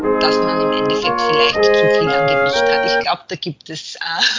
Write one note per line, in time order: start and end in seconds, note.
0.00 1.03 G#3
0.00 1.01 C4
0.00 1.01 D#4
0.00 1.04 G#4
1.01 1.53 A#3
1.01 1.52 F4
1.01 1.53 A#4
1.01 1.51 C#5
1.51 2.05 G#3
1.51 2.53 G#4
1.51 2.02 C5
1.51 2.02 D#5
2.02 2.54 C#4
2.02 3.03 C#5
2.02 2.52 F5
2.52 3.04 A#3
2.52 3.03 A#4
2.52 3.02 G5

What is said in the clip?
dass man im Endeffekt vielleicht zu viel an Gewicht hat. Ich glaube, da gibt es äh,